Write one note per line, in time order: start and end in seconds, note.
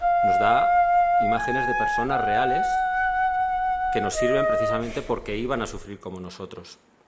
0.00 1.36 F5
1.36 2.05 G#5
2.08 4.13 F#5
4.13 4.82 D#5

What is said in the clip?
Nos da imágenes de personas reales que nos sirven precisamente porque iban a sufrir como nosotros.